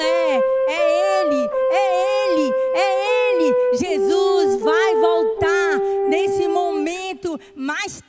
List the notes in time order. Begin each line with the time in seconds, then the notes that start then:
0.00 C5
0.76 D5
1.51 C5
3.05 B4
3.85 G4
4.60 A4
5.37 G4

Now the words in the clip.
é. É Ele, é Ele, é Ele. Jesus vai voltar nesse momento mais